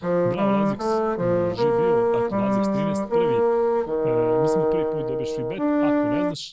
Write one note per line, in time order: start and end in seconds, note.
0.01 0.36 F3
0.36 0.74 G3
0.78 1.16 A3
1.16 1.55 F3
1.56 2.30 A#3
2.30 3.07 G3
3.09 3.85 A#3
3.85 5.56 D#3
5.56 6.33 D4